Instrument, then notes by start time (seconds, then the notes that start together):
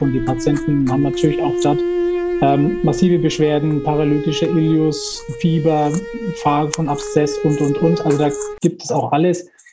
viola
0.00 E4
0.85 F4
3.42 G#4
5.15 A#4
6.85 G#4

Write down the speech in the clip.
Und die Patienten haben natürlich auch dort ähm, massive Beschwerden, paralytische Ilius, Fieber, Frage von Abszess und, und, und. Also da gibt es auch alles.